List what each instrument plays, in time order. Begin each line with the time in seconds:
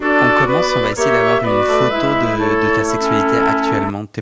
0.00 bassoon D4, clarinet F#4, oboe A4, flute D5
0.45 bassoon B3, oboe B4
0.96 bassoon A#3, clarinet G4, oboe C#5, flute E5
1.42 bassoon B3, clarinet F#4, oboe B4, flute D5
1.67 bassoon A3
1.90 bassoon G#3, clarinet E4, flute E5
2.38 bassoon A3, oboe A4, flute C#5
2.86 oboe E4
2.99 clarinet C#4, flute A4